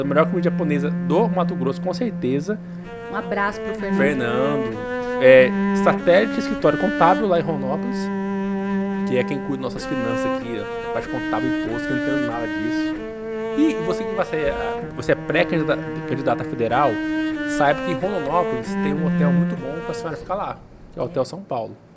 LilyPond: \new Staff \with { instrumentName = "cello" } { \time 4/4 \tempo 4 = 95 f1~ | f8 ais4 a8 g8 a4 b8~ | b8 g4 cis'4 d'4 g8~ | g2.~ g8 c'8~ |
c'8 ais4 dis'4 d'4 dis'8~ | dis'8 a2 ais4 dis8~ | dis2~ dis8 dis'4 d'8 | c'8 ais8 a8 g8 f4 ais4 | }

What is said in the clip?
A melhor comida japonesa do Mato Grosso, com certeza. Um abraço pro Fernando. Fernando. É, satélite Escritório Contábil lá em Ronópolis, que é quem cuida das nossas finanças aqui, a parte contábil, imposto, que eu não entendo nada disso. E você que vai ser, ah, você é pré-candidata candidata federal, saiba que em Rondonópolis tem um hotel muito bom para a senhora ficar lá, que é o Hotel São Paulo.